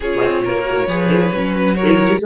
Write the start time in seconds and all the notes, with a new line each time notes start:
0.00 C#4 F4 G#4 C#5
0.22 C4
0.44 A#3 A#4
0.64 F#4
0.87 F3 G#4 B4
1.32 F#3 C#4
1.54 B4
1.75 F#4 A#4 C#5
1.98 E4